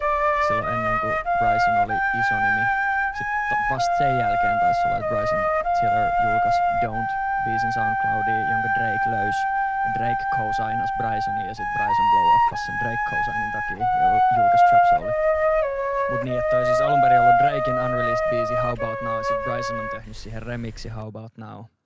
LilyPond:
\new Staff \with { instrumentName = "flute" } { \time 4/4 \tempo 4 = 96 d''4 dis''4 f''4 g''4~ | g''4 gis''4 f''2 | dis''4 f''2 g''4~ | g''1~ |
g''2~ g''8 gis''8 ais''4 | gis''2 fis''4 f''4 | dis''4 cis''4 dis''4 f''4 | dis''2 cis''2 | }